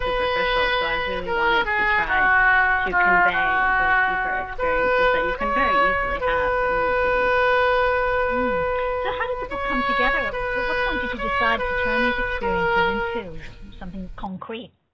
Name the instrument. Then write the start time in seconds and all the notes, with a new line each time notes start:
oboe
0.00 B4
1.25 A#4
1.65 G#4
2.07 F#4
2.91 F4
3.32 F#4
4.58 B4
5.38 C#5
6.20 B4
9.49 C#5
10.32 B4
11.17 C#5
11.58 B4
12.41 A#4